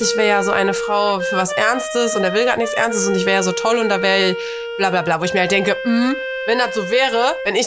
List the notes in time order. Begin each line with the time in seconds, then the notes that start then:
0.00 A#4
1.16 C5
1.46 D5
1.71 D#5
2.60 D5
2.87 A#4
5.19 C5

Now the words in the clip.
Ich wäre ja so eine Frau für was Ernstes und er will gar nichts Ernstes und ich wäre ja so toll und da wäre bla bla bla, wo ich mir halt denke, mm, wenn das so wäre, wenn ich